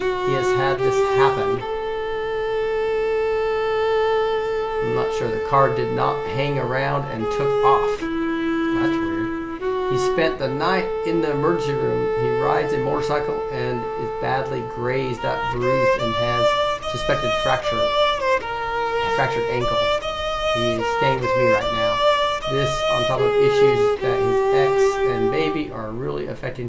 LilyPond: \new Staff \with { instrumentName = "violin" } { \time 4/4 \tempo 4 = 75 fis'4 g'4 a'2~ | a'1~ | a'4 gis'4 e'2 | fis'4 a'2.~ |
a'2. ais'8 c''8 | d''4 dis''4 d''8. c''16 ais'4~ | ais'8 d''8 dis''4 ais'8 c''8 d''4 | dis''4 gis'4 g'2 | }